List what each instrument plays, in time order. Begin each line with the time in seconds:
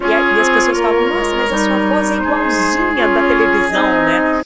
0.00 bassoon C#4, clarinet F4, oboe G#4, flute C#5
0.37 bassoon C4
0.73 bassoon A#3, oboe A#4
1.13 bassoon G#3
1.49 bassoon G3, clarinet D#4
2.19 oboe G#4, flute C5
2.25 bassoon G#3
2.94 bassoon C#4, clarinet F4, flute C#5
3.68 bassoon C4, clarinet D#4, flute D#5